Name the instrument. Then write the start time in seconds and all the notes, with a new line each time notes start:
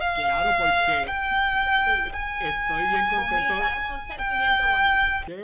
violin
0.00 F5
1.07 G5
2.12 G#5
4.18 G5